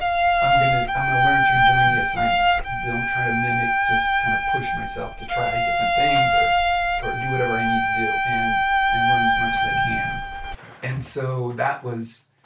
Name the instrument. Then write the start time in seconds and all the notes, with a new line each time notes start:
violin
0.00 F5
0.87 G5
2.16 F5
2.64 G5
5.28 F5
7.01 G5